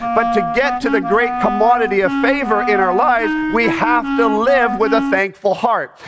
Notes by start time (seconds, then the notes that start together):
0.00 A#3
0.61 B3
0.81 C#4
1.02 A#3
1.18 B3
2.03 C#4
2.40 B3
3.18 D#4
3.59 E4
3.79 D#4
3.99 C#4
4.44 B3
4.80 C#4